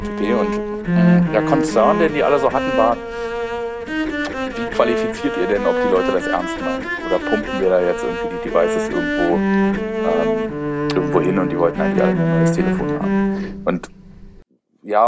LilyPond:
\new Staff \with { instrumentName = "cello" } { \time 4/4 \tempo 4 = 143 gis2 f4 dis4 | gis4 ais4 c'4 ais4~ | ais4~ ais16 dis'8 d'8 c'8 ais8 a8.~ | a16 ais4 b4 c'8 d'8 e'8 c'16~ |
c'16 f'8 e'8 d'8 c'8 ais4.~ ais16~ | ais16 a4 d'4 g4 a8.~ | a4 d2. | g8 fis8 e4 fis8 d8 g4 | }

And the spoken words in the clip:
pp. Und äh, der Konzern, den die alle so hatten, war, wie qualifiziert ihr denn, ob die Leute das ernst meinen? Oder pumpen wir da jetzt irgendwie die Devices irgendwo, ähm, irgendwo hin und die wollten eigentlich alle nur ein neues Telefon haben? Und ja,